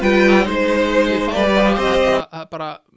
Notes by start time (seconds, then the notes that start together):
0.00 G3 F4 B4 G5
0.44 G#3 D#4 C5
1.30 G3 G4 B4 D5
1.75 C4 C5 D#5